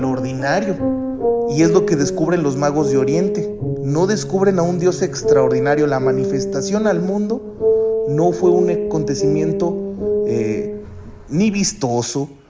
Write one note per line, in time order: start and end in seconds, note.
0.00 0.39 C4
0.39 0.79 C#4
0.79 1.19 C4
1.21 1.59 A#3
1.59 1.98 G#3
1.98 2.78 F#3
2.78 3.58 G#3
3.61 5.21 C#3
5.22 5.99 A3
5.99 6.78 G3
6.78 7.58 G#3
7.59 8.39 A3
8.39 9.17 G#3
9.17 9.97 G3
9.99 10.79 G#3